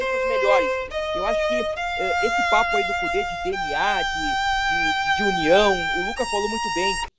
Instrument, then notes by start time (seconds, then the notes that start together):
violin
0.00 C5
0.90 D#5
1.76 F5
3.51 G5
6.16 A#5